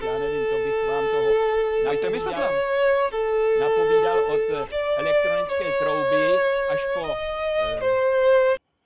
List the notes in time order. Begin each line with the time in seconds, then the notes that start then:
0.00 A4
2.36 C#5
3.11 A4
4.71 D5
5.48 C#5
7.03 D#5
7.80 C5